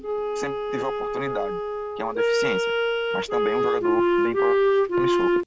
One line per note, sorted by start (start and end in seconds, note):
0.00 2.15 G#4
2.15 3.24 A#4
3.28 3.80 G#4
3.80 4.32 F4
4.32 4.87 G4
4.88 5.43 F4